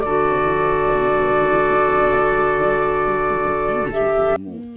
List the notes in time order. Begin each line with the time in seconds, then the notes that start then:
0.00 D3 F#4 A4 D5
3.92 G4 E5